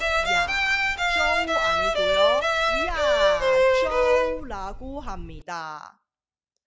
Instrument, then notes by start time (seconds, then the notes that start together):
violin
0.00 E5
0.25 F5
0.47 G5
0.97 F5
1.47 E5
1.95 D5
2.41 E5
2.96 D5
3.40 C5
3.90 B4